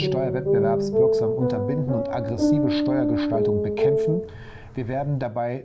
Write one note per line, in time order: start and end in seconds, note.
0.00 0.44 F#3
0.44 0.92 G3
0.92 1.39 A3
1.39 1.87 B3
1.87 2.35 C#4
2.38 3.32 D4
3.32 3.77 G#3
3.77 4.24 A3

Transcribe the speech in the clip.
Steuerwettbewerbs wirksam unterbinden und aggressive Steuergestaltung bekämpfen. Wir werden dabei